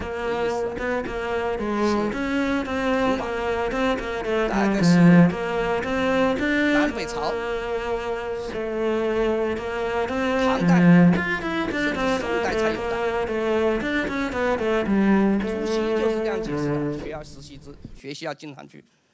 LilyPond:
\new Staff \with { instrumentName = "cello" } { \time 4/4 \tempo 4 = 113 ais4. b8 ais4 gis4 | cis'4 c'4 ais4 c'8 ais8 | a8 g8 f4 ais4 c'4 | d'4 ais2. |
a2 ais4 c'4 | f4 f'8 e'8 d'8 c'8 ais8 a8 | ais4 a4 d'8 cis'8 b8 a8 | g4 a2 d4 | }